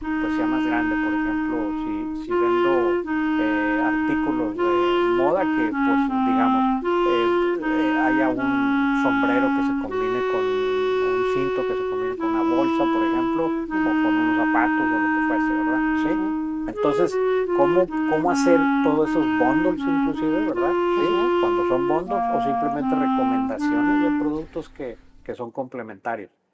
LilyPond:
\new Staff \with { instrumentName = "clarinet" } { \time 4/4 \tempo 4 = 79 dis'2. f'4 | dis'2 f'4 dis'8 cis'8 | c'4 f'4 dis'4 cis'4~ | cis'4 fis'2. |
e'2 dis'2~ | dis'2 gis'8 fis'8 f'8 dis'8 | cis'4 dis'4 cis'8 dis'8 f'4~ | f'4 ais4 c'4 d'4 | }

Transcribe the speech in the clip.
pues sea más grande. Por ejemplo, si, si vendo eh, artículos de moda que pues digamos eh, eh, haya un sombrero que se combine con un cinto, que se combine con una bolsa, por ejemplo, o con unos zapatos o lo que fuese, ¿verdad? Sí. Entonces, ¿cómo, ¿cómo hacer todos esos bundles inclusive, ¿verdad? Sí. Cuando son bundles o simplemente recomendaciones de productos que, que son complementarios.